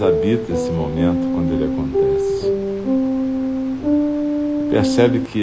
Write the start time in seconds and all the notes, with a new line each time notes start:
0.00 A3
0.50 B3
0.96 C4
1.93 G4
2.41 G3
2.84 C4
3.83 D4
4.77 C4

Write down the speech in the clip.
habita esse momento quando ele acontece. Percebe que